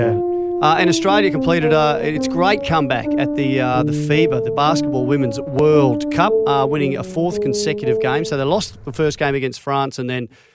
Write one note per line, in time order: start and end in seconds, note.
0.00 0.78 F4
0.78 1.05 E4
1.06 1.33 D4
1.33 1.60 C4
1.60 2.13 A#3
2.15 2.50 C4
2.50 3.03 C#4
3.03 3.69 D4
3.73 4.11 D3
4.11 4.64 A3
4.65 5.17 D4
5.17 5.70 C#4
5.72 6.25 D4
6.26 6.77 A3
6.77 7.29 F#3
7.29 7.82 G#3
7.82 8.35 A3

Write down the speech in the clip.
About it. Uh, and Australia completed uh, its great comeback at the uh, the FIBA, the Basketball Women's World Cup, uh, winning a fourth consecutive game. So they lost the first game against France and then